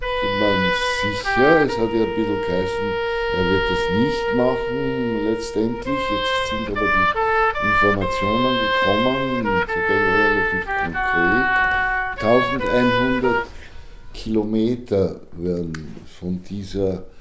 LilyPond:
\new Staff \with { instrumentName = "oboe" } { \time 4/4 \tempo 4 = 143 b'2. g'4 | ais'1~ | ais'1~ | ais'2 c''2 |
d''4 a'4 d''4 c''4~ | c''2~ c''8 ais'8 a'4~ | a'4. g'8 fis'2~ | fis'4 cis''4 b'4. ais'8 | }